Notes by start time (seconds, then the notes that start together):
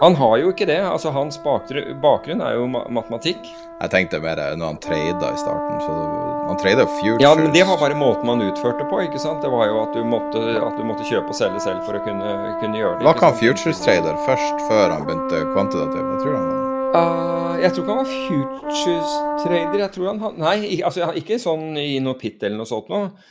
0.00 E4
4.83 D4
11.41 E4
13.78 D4
15.03 C4
18.62 D4